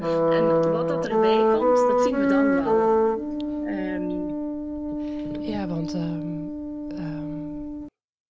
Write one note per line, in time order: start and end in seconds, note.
0.00 1.05 E3
1.09 1.58 A3
1.58 2.10 B3
2.10 2.63 C#4
2.64 3.15 A3
3.15 7.89 D4